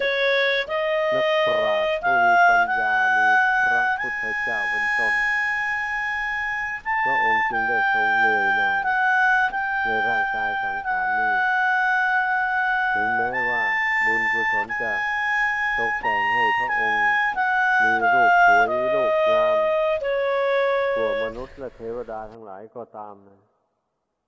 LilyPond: \new Staff \with { instrumentName = "clarinet" } { \time 4/4 \tempo 4 = 90 cis''4 dis''2 f''4 | fis''2 gis''2~ | gis''2~ gis''16 a''4 g''8.~ | g''4~ g''16 fis''4 g''4.~ g''16~ |
g''16 fis''2.~ fis''8. | a''2 gis''2 | ais''4 gis''4 fis''4 f''4 | dis''2 cis''2 | }